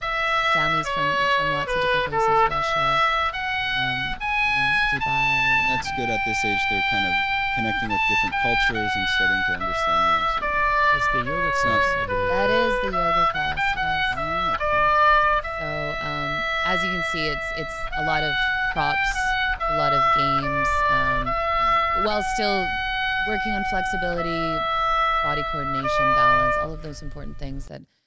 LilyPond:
\new Staff \with { instrumentName = "oboe" } { \time 4/4 \tempo 4 = 72 e''4 cis''4 b'8 a'8 e''4 | fis''4 gis''4 a''4 g''4~ | g''4. a''8 g''8 fis''4 e''8~ | e''8 d''4 cis''4 b'4 e''8 |
fis''16 g''16 fis''8 e''8 d''4 e''4.~ | e''4. fis''4 g''8 fis''8 e''8~ | e''8 d''4 e''4 fis''4.~ | fis''4 e''2 d''4 | }